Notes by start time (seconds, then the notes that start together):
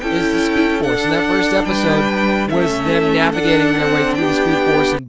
0.00 C#4 E4 A4 G5
0.81 D4 F#5
1.64 G3 B4 G5
2.49 A3 C#4 A4 E5
3.31 D4 F#5
3.77 C4
4.14 B3 G4 G5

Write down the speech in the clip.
is the Speed Force. And that first episode was them navigating their way through the Speed Force and